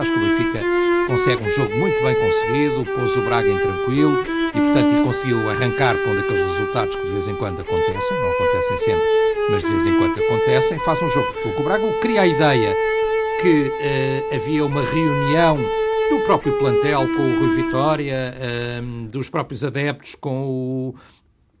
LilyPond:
\new Staff \with { instrumentName = "violin" } { \time 4/4 \tempo 4 = 106 e'4 f'4 fis'8 gis'8 a'4~ | a'4 g'2 fis'8 e'8 | d'4 g'2.~ | g'4. a'8 b'4. a'8~ |
a'8 gis'8 e'4 a'4 b'4 | a'1~ | a'2 b'4. a'8~ | a'4 gis'4 e'2 | }